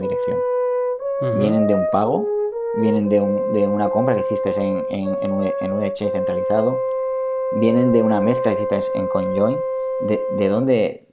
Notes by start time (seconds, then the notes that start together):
0.00 B4
0.99 C#5
1.48 D#5
2.04 G#4
2.51 A#4
3.03 C5
5.01 C#5
6.00 C5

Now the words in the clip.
dirección. ¿Vienen de un pago? ¿Vienen de, una compra que hiciste en, en, un, en exchange centralizado? ¿Vienen de una mezcla que hiciste en CoinJoin? ¿De, de, dónde,